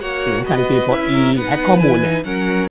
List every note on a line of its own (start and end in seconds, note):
0.00 0.45 A#3
0.00 0.88 F#4
0.00 0.43 C#5
0.00 0.44 F#5
0.43 0.89 B3
0.43 1.10 B4
0.43 0.90 D#5
0.88 1.35 C#4
0.88 1.33 E4
0.88 1.35 E5
1.13 1.35 A#4
1.35 1.79 B3
1.35 1.80 D#4
1.35 2.24 B4
1.35 1.79 F#5
1.79 2.24 E3
1.79 2.02 E4
1.79 2.23 G#5
2.02 2.24 D#4
2.24 2.68 F#3
2.24 2.68 C#4
2.24 2.68 A#4
2.24 2.68 F#5